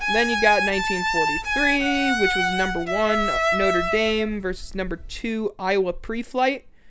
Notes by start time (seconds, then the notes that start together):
0.00 G#5
0.71 A5
1.44 G#5
1.79 F#5
2.86 E5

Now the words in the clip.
Then you got 1943, which was number one Notre Dame versus number two Iowa Pre-Flight.